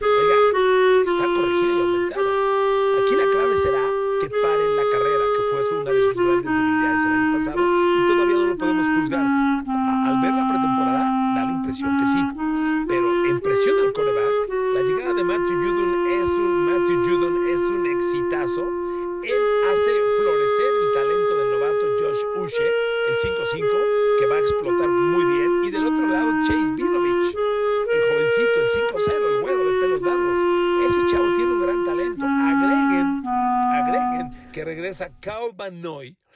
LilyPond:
\new Staff \with { instrumentName = "clarinet" } { \time 4/4 \tempo 4 = 56 gis'8 fis'8 f'4 g'2 | gis'4. g'16 f'16 dis'4 f'4 | dis'8 cis'8 c'2 cis'8 dis'8 | f'8 g'8 gis'8 fis'8 f'2~ |
f'2 gis'2~ | gis'4 ais'4 gis'4 f'4 | dis'4 f'8 gis'8 ais'4 gis'8 fis'8 | f'2 cis'4 b4 | }